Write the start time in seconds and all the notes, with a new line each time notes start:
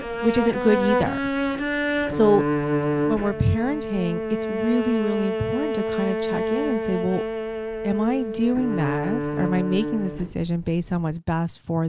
0.00 A#3
0.54 B3
1.06 C#4
1.59 D4
2.10 D3
3.20 A3
8.57 D3